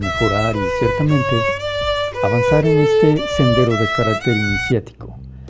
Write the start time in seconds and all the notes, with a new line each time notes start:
0.02 E5
0.53 B4
1.08 C#5
1.59 D5
2.13 B4
2.62 A4
3.16 D5
3.69 E5
4.20 F#5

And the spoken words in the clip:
mejorar y ciertamente avanzar en este sendero de carácter iniciático